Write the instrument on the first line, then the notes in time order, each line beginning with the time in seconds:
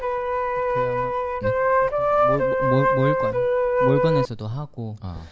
flute
0.00 B4
1.42 C5
1.91 D5
2.38 C5
3.32 B4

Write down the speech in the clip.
교양학 네? 그 몰, 몰, 몰관 몰관에서도 하고 아,